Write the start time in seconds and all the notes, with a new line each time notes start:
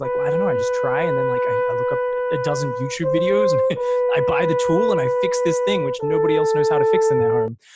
0.01 B4
3.01 C5
3.75 B4
5.99 A4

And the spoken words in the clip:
Like, well, I don't know. I just try. And then like, I, I look up a dozen YouTube videos and I buy the tool and I fix this thing, which nobody else knows how to fix in their home.